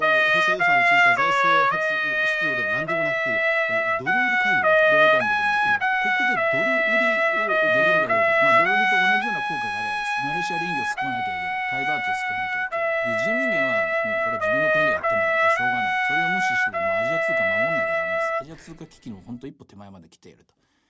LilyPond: \new Staff \with { instrumentName = "trumpet" } { \time 4/4 \tempo 4 = 104 dis''4 f''4 cis''4 dis''4~ | dis''4 e''2 fis''4 | dis''4 gis''4 fis''4 e''4~ | e''4 dis''4 e''4 fis''4 |
gis''2. fis''4~ | fis''2 e''2~ | e''4 dis''4 e''4 fis''4~ | fis''4 e''2. | }